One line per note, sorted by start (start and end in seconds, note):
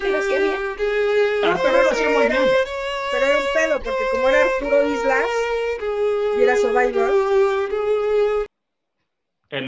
0.00 0.77 G4
0.77 1.54 G#4
1.56 1.91 C5
1.91 2.29 A#4
2.30 2.65 C5
2.65 3.80 C#5
3.85 4.62 C5
4.63 5.79 A#4
5.79 6.92 G#4
6.92 7.69 G4
7.70 8.46 G#4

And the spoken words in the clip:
que lo hacía bien. No, pero lo hacía muy bien. Pero era un pedo, porque como era Arturo Islas y era Survivor. El